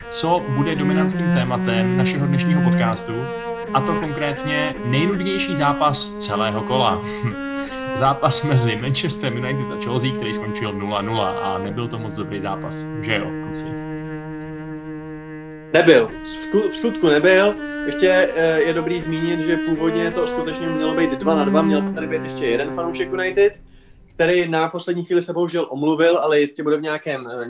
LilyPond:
\new Staff \with { instrumentName = "cello" } { \time 4/4 \tempo 4 = 82 ais8 gis8 fis8 f8 fis4 f4 | ais4 gis8 ais8 c'8 gis8 cis'4 | gis2 cis'8 c'8 ais4 | gis2. ais4 |
dis1~ | dis2 dis'2 | d'4 ais4 dis'4 a8 b8 | c'4 g4 c2 | }